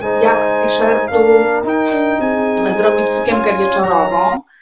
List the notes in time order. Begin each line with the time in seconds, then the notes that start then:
0.00 G#3 D#4 C5 G#5
1.07 A#3 D4 A#4 F5
1.63 D#4 G5
1.91 D4
2.19 C4 G#4 G#5
2.72 G#3 C5
3.28 C#4 F4 C#5
3.81 F#3 F#4 A#5
4.10 F4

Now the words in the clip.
jak z t-shirtu zrobić sukienkę wieczorową.